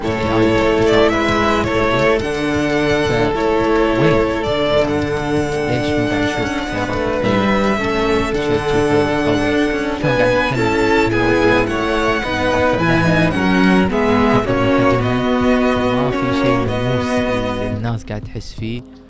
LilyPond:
<<
  \new Staff \with { instrumentName = "violin" } { \time 4/4 \tempo 4 = 108 cis''4. d''8 e''4 cis''4 | fis''2 cis''2 | d''8. fis''2.~ fis''16~ | fis''4 e''2 fis''4~ |
fis''2 gis''4 a''4 | gis''4 fis''2 gis''4 | fis''4 e''4 cis''4 dis''4~ | dis''4 cis''4 dis''2 | }
  \new Staff \with { instrumentName = "violin" } { \time 4/4 a'2 b'4 a'4~ | a'1~ | a'1 | b'2 a'2~ |
a'2 b'4 a'4 | gis'4 cis''4 b'2 | ais'4 gis'4 fis'2~ | fis'1 | }
  \new Staff \with { instrumentName = "viola" } { \time 4/4 e'1 | d'2 e'2 | d'1~ | d'2 cis'4 d'4~ |
d'2. e'4~ | e'2 dis'4 e'8 dis'8 | cis'4 b4 cis'4 b4~ | b4 cis'4 b2 | }
  \new Staff \with { instrumentName = "cello" } { \time 4/4 a,4 a4 gis4 a4 | d2 a2 | d2. d'8 cis'8 | b8 a8 g4 a4 d4~ |
d4 d'8 cis'8 b4 cis'4 | b4 a4 b4 e4 | fis4 gis4 ais4 b4~ | b4 ais4 b2 | }
>>